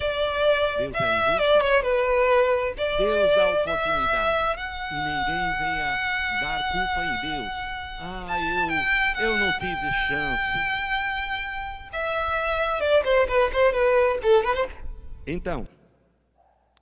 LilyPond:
\new Staff \with { instrumentName = "violin" } { \time 4/4 \tempo 4 = 131 d''2 e''4 d''8 cis''8 | b'2 d''2 | e''2 fis''2~ | fis''1~ |
fis''2 a''4 g''4 | fis''4 g''2.~ | g''2 e''2 | d''8 c''8 b'8 c''8 b'4 a'8 b'16 c''16 | }